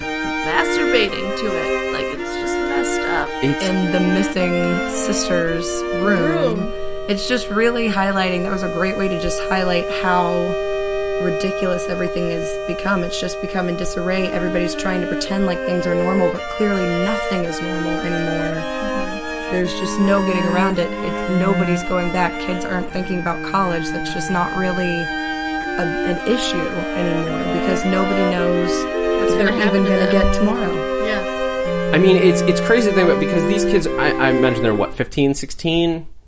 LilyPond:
<<
  \new Staff \with { instrumentName = "violin" } { \time 4/4 \tempo 4 = 55 g''8 f''8 dis''4 f''4 g''4 | f''8 dis''8 d''4 dis''2~ | dis''1~ | dis''2. f''4 |
g''4 gis''4 ais''4 f''4~ | f''4 g''2.~ | g''4 f''4 dis''4 d''4 | dis''4 d''2 c''4 | }
  \new Staff \with { instrumentName = "violin" } { \time 4/4 ais'4 c''4 ais'2 | c''4 ais'2.~ | ais'1~ | ais'2 c''4 d''4 |
dis''2 cis''4 c''4 | ais'1 | dis''4. d''8 g'8 a'8 b'4 | c''2 b'4 g'4 | }
  \new Staff \with { instrumentName = "viola" } { \time 4/4 dis'8 f'8 g'4 f'4 dis'8 d'8 | c'4 f'4 g'2~ | g'1~ | g'2~ g'8 a'8 ais'4~ |
ais'4 dis'2. | d'4 dis'2~ dis'8 f'8 | dis'8 d'8 c'8 d'8 dis'8 f'8 g'4~ | g'4 gis'4 g'8 f'8 e'4 | }
  \new Staff \with { instrumentName = "cello" } { \time 4/4 dis'8 d'8 c'4 d'4 dis'4 | a4 ais4 dis2~ | dis1~ | dis4 dis'8 d'8 c'4 ais4 |
dis'8 d'8 c'8 ais8 gis8 g8 gis8 f8 | ais4 dis2 dis'8 d'8 | c'8 ais8 a8 b8 c'4 g4 | c'4 f4 g4 c4 | }
>>